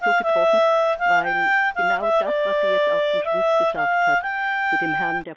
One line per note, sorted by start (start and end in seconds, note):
0.00 0.23 F5
0.23 0.98 E5
0.98 1.23 F5
1.23 1.73 G5
1.75 2.00 F5
2.00 2.24 E5
2.24 3.24 D5
3.24 3.74 E5
3.75 4.22 F5
4.22 5.22 G5